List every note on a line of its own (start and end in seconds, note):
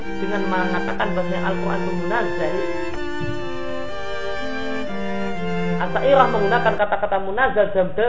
0.00 1.00 G3
0.00 0.99 E4
0.00 0.97 A#4
0.00 0.97 G5
0.98 1.96 F3
0.98 3.88 F4
0.98 1.47 C5
0.98 3.88 A5
1.48 1.96 A#4
1.97 2.45 F4
1.97 2.92 C5
2.45 2.93 E4
2.92 3.40 D4
2.92 5.34 D5
3.40 3.88 C4
3.88 4.37 A#3
3.88 4.36 G4
3.88 4.85 G5
4.38 4.86 A3
4.38 4.86 C4
4.86 5.34 G3
4.86 5.37 A#4
4.86 5.83 F5
5.34 5.83 F3
5.34 5.83 A4
5.34 6.78 C5
5.83 6.78 E3
5.83 6.78 G4
5.83 6.78 G5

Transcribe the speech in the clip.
dengan mengatakan bahasanya Al-Quran itu munazal ya, Asairah menggunakan kata-kata munazal